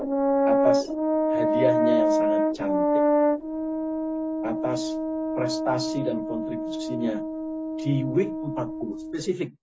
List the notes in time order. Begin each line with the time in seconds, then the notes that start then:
0.00 C#4
0.87 D#4
2.58 D4
3.39 D#4